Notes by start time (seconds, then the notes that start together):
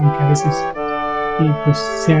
0.00 E4 G4 B4 G5
0.38 E3 C#5
0.73 D3 A4 D5 F#5
1.45 A3 C#5 E5
1.87 G4